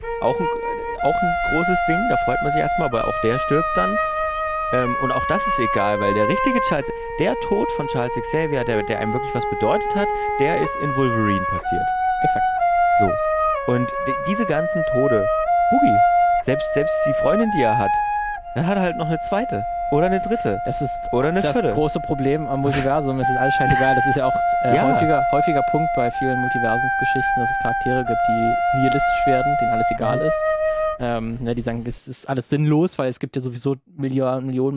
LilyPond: \new Staff \with { instrumentName = "flute" } { \time 4/4 \tempo 4 = 62 ais'4 f''2 dis''4~ | dis''4 cis''4 c''4 ais'4~ | ais'4 gis'2 cis''4 | fis''4 f''8 dis''8 cis''4 dis''4 |
f''4 dis''4 gis''4 f''4~ | f''1 | g''4 f''2 g''4~ | g''4 f''2 dis''4 | }